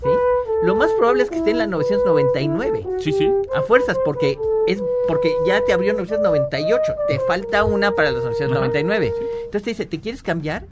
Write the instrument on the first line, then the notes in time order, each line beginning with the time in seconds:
horn
0.02 B4
0.45 A4
1.06 G#4
1.30 E4
1.75 B4
2.40 E4
2.61 A4
2.84 F#4
3.05 G4
3.47 C5
3.70 B4
3.92 C5
4.14 B4
4.36 A4
4.75 B4
6.08 D5
6.54 D#5
6.96 D5
7.16 C5
7.40 A#4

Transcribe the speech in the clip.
¿sí? Lo más probable es que esté en la 999. Sí, sí. A fuerzas, porque es porque ya te abrió 998. Te falta una para los 999. Ajá, sí. Entonces te dice, ¿te quieres cambiar?